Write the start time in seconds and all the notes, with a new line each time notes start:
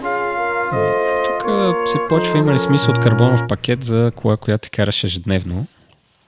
0.00 C#4 F4 G#4 F5
0.36 A#4
0.70 A3 C5 D#5
1.41 A#3 A#4 C#5
2.08 F3 D#4 A4 C5
2.46 C#4 A#4
2.81 A#2 F4